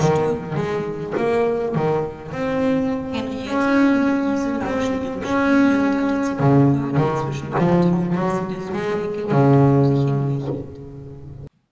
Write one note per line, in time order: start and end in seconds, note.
0.00 0.55 D#3
0.55 1.13 G#3
1.17 1.75 A#3
1.75 2.32 D#3
2.32 3.46 C4
3.46 4.63 C#4
4.64 5.22 C4
5.23 6.39 C#4
6.39 6.96 C#3
6.96 7.54 D#3
7.58 8.14 F3
8.14 8.73 F#3
8.73 9.31 G#3
9.31 10.47 C#3